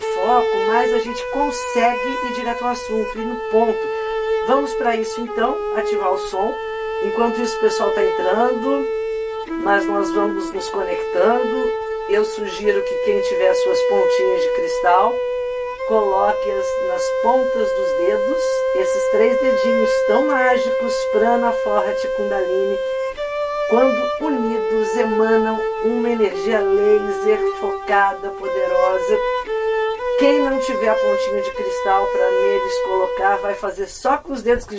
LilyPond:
\new Staff \with { instrumentName = "violin" } { \time 4/4 \tempo 4 = 57 a'4 b'2 a'4~ | a'4 gis'4 a'2~ | a'4 e'4 a'2 | b'2. c''4~ |
c''1~ | c''2 d''4 a'4~ | a'4 g'2 c''8 b'8 | a'8 b'8 c''4 b'2 | }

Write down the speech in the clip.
foco, mais a gente consegue ir direto ao assunto, ir no ponto. Vamos para isso então, ativar o som. Enquanto isso o pessoal está entrando, mas nós vamos nos conectando. Eu sugiro que quem tiver suas pontinhas de cristal, coloque-as nas pontas dos dedos, esses três dedinhos tão mágicos, prana, forte, kundalini, quando unidos emanam uma energia laser focada, poderosa, quem não tiver a pontinha de cristal para neles colocar, vai fazer só com os dedos, que